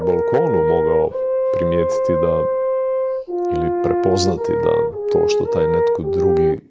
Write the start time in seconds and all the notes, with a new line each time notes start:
0.00 A#4
1.11 C5
3.27 F4
4.37 A#4
4.92 G#4
5.44 A#4
6.02 G4